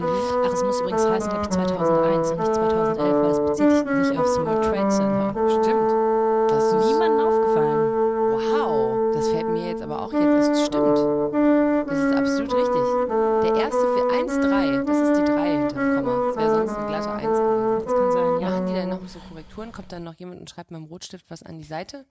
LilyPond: \new Staff \with { instrumentName = "bassoon" } { \time 4/4 \tempo 4 = 101 b4. a8 gis8 fis8 e4 | a4 d4 d'8 cis'8 b8 a8 | g4 a2.~ | a1~ |
a4 d'4 d4 d'4 | cis'4 b4 a4 b4 | cis'4 d'4. cis'8 b8 a8 | gis4 a4 b4 fis4 | }